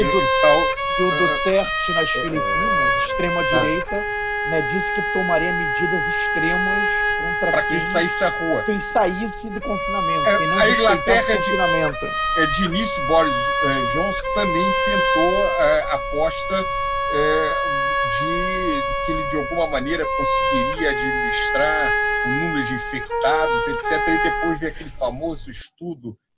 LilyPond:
\new Staff \with { instrumentName = "oboe" } { \time 4/4 \tempo 4 = 78 c''4 cis''4 dis''4 cis''4 | c''4 gis'2.~ | gis'1~ | gis'8 cis''2 c''4 dis''8~ |
dis''8 cis''2 c''4.~ | c''8 cis''2.~ cis''8~ | cis''2 c''4 gis'4~ | gis'2 ais'4 gis'4 | }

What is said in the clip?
o do, tal, e o Duterte nas Filipinas, extrema-direita, né, disse que tomaria medidas extremas contra para quem saísse à rua, quem saísse do confinamento, é, quem não a Inglaterra confinamento. De, de início Boris eh, Johnson também tentou a eh, aposta eh, de, de, que ele de alguma maneira conseguiria administrar o número de infectados, etc. E depois veio aquele famoso estudo